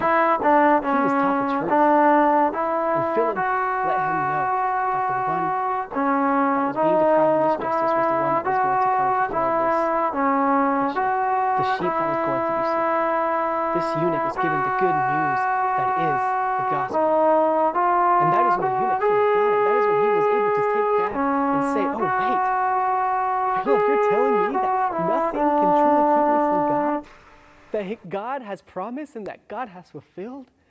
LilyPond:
\new Staff \with { instrumentName = "trombone" } { \time 4/4 \tempo 4 = 71 e'8 d'8 cis'4 d'4 e'4 | fis'2. cis'4 | dis'4 e'4 fis'4 e'4 | cis'4 fis'4 e'2~ |
e'4 fis'2. | dis'4 f'4 fis'8 gis'4.~ | gis'4 cis'4 fis'2 | gis'4 fis'8 e'8 d'2 | }